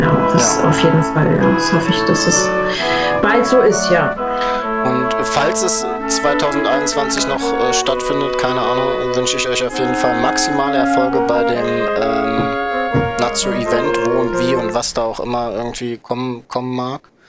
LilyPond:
<<
  \new Staff \with { instrumentName = "flute" } { \time 4/4 \tempo 4 = 130 b'4 a'2 b'4 | cis''4 d''4 e''8 d''8 cis''4 | d''4 b'4 cis''2 | e''1 |
fis''4 dis''2.~ | dis''4 fis''2 f''4 | fis''8 f''8 dis''4 f''2~ | f''4 dis''4 cis''4 c''4 | }
  \new Staff \with { instrumentName = "oboe" } { \time 4/4 e'2. gis'4 | a'2 gis'4 e'4 | fis'4 e'2.~ | e'4 a'4 gis'4 a'8 b'8 |
cis''4 b'2.~ | b'4 gis'2. | ais'4 c''4 cis''2~ | cis''4. c''4 ais'4 a'8 | }
  \new Staff \with { instrumentName = "clarinet" } { \time 4/4 gis4 cis'2 e'4~ | e'4 fis'4 b4 cis'8 b8 | a4 b4 a2~ | a8 b8 cis'8 d'8 e'8 d'8 cis'4~ |
cis'8 fis'2.~ fis'8~ | fis'4 dis'2 cis'4~ | cis'4 gis'2. | ais'4. f'2~ f'8 | }
  \new Staff \with { instrumentName = "bassoon" } { \time 4/4 e4 a,2 e4 | a8 gis8 fis4 e4 a8 gis8 | fis4 gis4 a2~ | a4. b8 cis'8 b8 a8 gis8 |
ais4 b2.~ | b4 c'2 cis'4 | ais4 gis4 cis'4. c'8 | ais8 gis8 g8 a8 ais4 f4 | }
>>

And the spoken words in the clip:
Ja, das ja. auf jeden Fall. Ja, das hoffe ich, dass es bald so ist. Ja. Und falls es 2021 noch äh, stattfindet, keine Ahnung, wünsche ich euch auf jeden Fall maximale Erfolge bei dem ähm, Nazio-Event, wo und wie und was da auch immer irgendwie kommen, kommen mag.